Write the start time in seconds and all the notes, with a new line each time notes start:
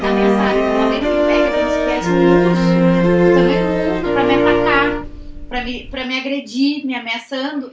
0.00 G3 A#3 G4 D#5
0.52 A3 C4
1.00 A#3 D4 F4 D5
1.51 D#4 A#4
2.00 F3 F4 C5
2.54 C4
3.03 F4 A4
3.53 D#4
4.00 A#2 D4 F4 A#4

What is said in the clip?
ameaçado. Então, lá vem o feedback, é como se viesse um urso do tamanho do mundo para me atacar para me, me agredir, me ameaçando.